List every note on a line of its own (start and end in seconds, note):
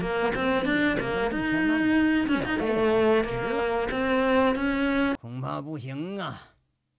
0.00 0.32 A#3
0.35 0.65 C4
0.65 0.97 D4
0.99 1.30 A#3
1.30 2.27 D#4
2.28 2.44 C#4
2.45 2.59 D#4
2.59 3.24 A3
3.24 3.88 A#3
3.91 4.55 C4
4.55 5.15 C#4